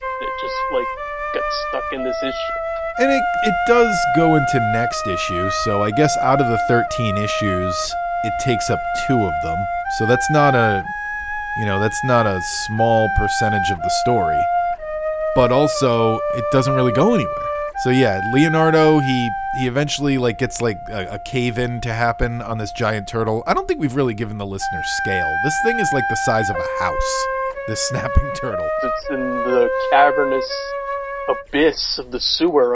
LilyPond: \new Staff \with { instrumentName = "flute" } { \time 4/4 \tempo 4 = 61 c''4 d''4 e''4 f''4~ | f''4 dis''4 f''4 dis''4 | f''2 g''4 gis''4~ | gis''4 g''4 f''4 dis''4 |
d''2 g''2 | f''1~ | f''4 g''2 c''4 | cis''4 dis''8 cis''8 c''4 cis''4 | }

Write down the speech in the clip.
that just like got stuck in this issue. And it it does go into next issue, so I guess out of the 13 issues, it takes up 2 of them. So that's not a you know, that's not a small percentage of the story. But also it doesn't really go anywhere. So yeah, Leonardo, he he eventually like gets like a, a cave in to happen on this giant turtle. I don't think we've really given the listener scale. This thing is like the size of a house. This snapping turtle. It's in the cavernous abyss of the sewer